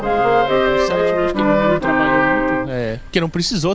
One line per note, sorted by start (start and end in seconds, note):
0.00 0.22 G#3
0.00 0.45 G#4
0.00 1.33 C5
0.00 0.47 F5
0.22 0.44 A#3
0.47 0.87 C4
0.47 0.91 G4
0.47 0.67 D#5
0.67 0.89 D5
0.87 1.31 F3
0.87 1.13 G#4
0.87 1.33 D#5
1.13 1.34 F4
1.33 1.77 G3
1.33 1.56 D4
1.33 1.79 B4
1.33 1.80 D5
1.57 1.67 D#4
1.67 1.78 F4
1.78 2.67 C3
1.78 2.68 D#4
1.78 2.70 G4
1.78 2.69 C5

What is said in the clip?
o Noronha com 7. Acho que ele não, não trabalhou muito, é, porque não precisou